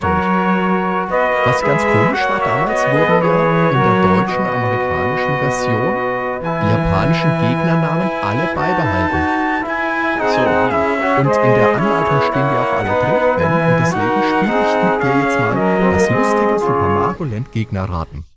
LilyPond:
<<
  \new Staff \with { instrumentName = "trumpet" } { \time 4/4 \tempo 4 = 112 cis''2 dis''4 e''4 | fis''8 e''8 dis''4 cis''2 | dis''1 | gis''1 |
a''2 gis''4 fis''16 gis''16 fis''8 | e''4 dis''4 cis''4 fis''4~ | fis''4 gis''4 fis''2 | f''4 dis''2 cis''4 | }
  \new Staff \with { instrumentName = "saxophone" } { \time 4/4 ais'2 b'2 | cis''4. b'4. ais'4 | b'1~ | b'1~ |
b'2. gis'4~ | gis'8 cis''8 c''4 gis'4 cis''4 | b'2 ais'4 gis'4~ | gis'4 ais'4 gis'2 | }
  \new Staff \with { instrumentName = "trombone" } { \time 4/4 fis'2. gis'4 | fis'4. gis'16 a'16 gis'4 fis'4~ | fis'1 | e'1 |
fis'8 e'8 fis'4 e'4 dis'4 | e'8 fis'8 gis'4 e'2 | dis'4 e'4 fis'4 dis'4 | cis'4. c'16 ais16 c'4 f'4 | }
  \new Staff \with { instrumentName = "cello" } { \time 4/4 fis2 b8 ais8 gis4 | ais4 b4 e4 fis4 | b,1 | e2. e'4 |
dis'2 e'4 c'4 | cis'4 gis4 cis'8 b8 ais4 | b4 e4 dis'4 c'4 | cis'4 fis4 gis4 cis4 | }
>>